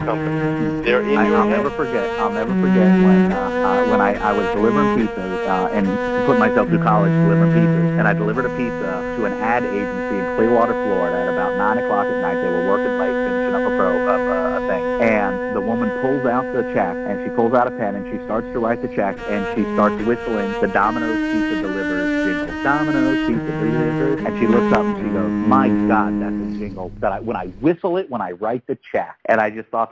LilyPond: \new Staff \with { instrumentName = "cello" } { \time 4/4 \tempo 4 = 72 dis4 gis4 ais4 fis4 | b4 ais8 gis8 ais4 b4 | e2 b2~ | b1~ |
b1~ | b2. ais8 gis8 | ais4 dis'4 d'4 dis'4 | dis4 gis4 gis,2 | }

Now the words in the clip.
companies. Hmm. They're in I, your I'll head. never forget. I'll never forget when uh, uh, when I, I was delivering pizzas uh, and put myself through college delivering pizzas, and I delivered a pizza to an ad agency in Clearwater, Florida, at about nine o'clock at night. They were working late, finishing up a pro uh, a thing, and the woman pulls out the check and she pulls out a pen and she starts to write the check and she starts whistling the Domino's Pizza Delivers jingle. Domino's Pizza Delivers, and she looks up and she goes, "My God, that's a jingle that I, when I whistle it when I write the check." And I just thought